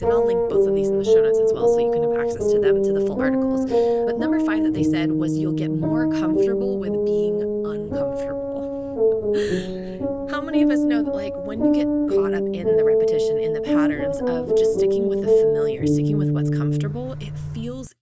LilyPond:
\new Staff \with { instrumentName = "tuba" } { \time 4/4 \tempo 4 = 114 ais4 g4 a4 ais4~ | ais8 gis8 g4 c'4 ais4 | dis'4 dis2 dis'4 | g4 gis2 cis'4~ |
cis'4 a8 gis8 fis4 cis'4 | d'4 cis'4 d'4 g4 | a2 d'8 cis'8 b8 a8 | g4 a4 d2 | }